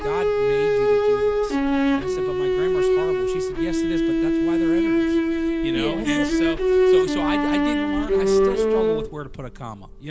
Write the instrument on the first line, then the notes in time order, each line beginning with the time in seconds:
viola
0.00 G#4
1.50 C#4
2.01 F#4
3.55 E4
6.05 D4
6.29 E4
6.58 F#4
7.06 D4
8.08 G3
8.55 A3